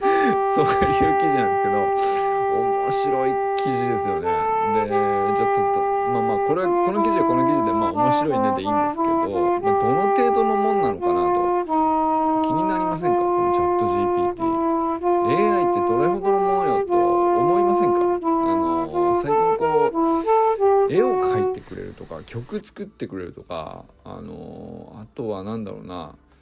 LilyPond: \new Staff \with { instrumentName = "saxophone" } { \time 4/4 \tempo 4 = 89 g'1~ | g'2~ g'16 a'4 g'8.~ | g'4.~ g'16 f'8 e'4. d'16~ | d'16 c'8 d'8 e'8 f'8 g'4.~ g'16~ |
g'16 f'4 dis'2 f'8.~ | f'4~ f'16 e'4 f'4.~ f'16 | g'4 f'2 e'4 | f'8 a'8 ais'8 e'8 a'8 g'8 fis'4 | }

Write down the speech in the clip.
そういう記事なんですけど面白い記事ですよね。でちょっとまあまあこれはこの記事はこの記事でまあ面白いねでいいんですけど、まあ、どの程度のもんなのかなと気になりませんか？このチャット GPT。AI ってどれほどのものよと 思いませんか？あの最近こう絵を描いてくれるとか曲作ってくれるとかあのあとは何だろうな